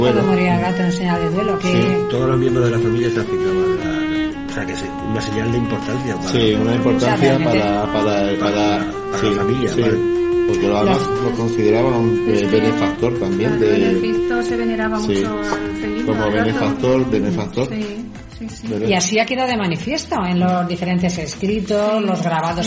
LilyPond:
\new Staff \with { instrumentName = "viola" } { \time 4/4 \tempo 4 = 111 gis'4 ais'4 gis'8 g'8 gis'4 | f'2 fis'4 dis'4 | cis'1 | c'4 dis'4. d'8 dis'4~ |
dis'8 g'4. f'2 | g'4 f'2 d'4 | f'1 | dis'2~ dis'8 cis'8 c'4 | }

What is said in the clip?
cuando moría el gato en señal de duelo. Que Todos los miembros de la familia se afeitaban la, o sea que es una señal de importancia para, Sí, una importancia para, para, para, Para- para sí, la familia, sí. para- Porque además Los- lo consideraban un eh, Es benefactor también claro, En de, Egipto se veneraba Sí. mucho al felino. como al benefactor, benefactor. Sí, sí, Y así ha quedado de manifiesto en los diferentes escritos, Sí, los grabados